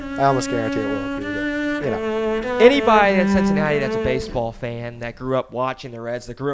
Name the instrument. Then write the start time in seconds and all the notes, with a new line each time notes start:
cello
0.00 C#4
1.22 D4
1.84 A3
2.43 B3
2.73 A3
3.04 G3
3.67 A3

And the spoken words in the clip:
I almost guarantee it will be. But, you know. Anybody in Cincinnati that's a baseball fan that grew up watching the Reds, that grew